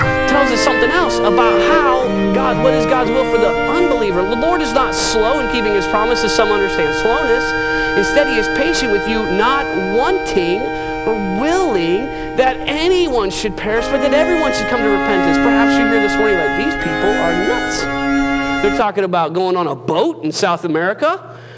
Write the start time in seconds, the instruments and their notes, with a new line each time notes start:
0.00 double bass C4, viola D#4, oboe G4, violin C5
0.52 oboe A4
1.00 double bass A#3, viola F4, oboe A#4, violin D5
1.52 double bass G#3
2.02 double bass G3, viola D#4, violin D#5
2.53 double bass D#3
3.03 double bass A#3, violin F5
3.55 viola D4
4.03 double bass D#3, viola D#4, violin G5
13.74 double bass C4, oboe G#4, violin D#5
14.74 double bass C#4, viola C#4, violin F5
16.77 double bass C4, viola D#4, violin F#5
17.78 viola C#4, double bass C#4, violin F5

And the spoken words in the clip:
tells us something else about how God, what is God's will for the unbeliever. The Lord is not slow in keeping his promises. Some understand slowness. Instead, he is patient with you, not wanting or willing that anyone should perish, but that everyone should come to repentance. Perhaps you're here this morning like, these people are nuts. They're talking about going on a boat in South America